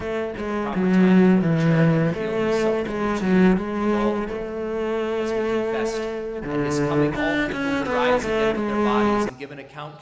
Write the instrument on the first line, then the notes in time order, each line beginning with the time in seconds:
cello
0.00 A3
0.37 G#3
0.75 F#3
1.41 E3
2.14 A3
2.87 G#3
3.21 F#3
3.56 G#3
4.28 A3
6.42 D3
7.14 D4
7.52 C#4
7.86 B3
8.22 A3
8.55 G#3